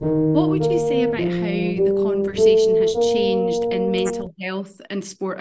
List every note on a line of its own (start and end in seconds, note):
0.01 0.59 D#3
0.59 1.17 A#3
1.17 1.75 F3
1.75 2.34 G3
2.36 2.94 A3
2.94 4.26 A#3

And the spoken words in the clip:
What would you say about how the conversation has changed in mental health and sport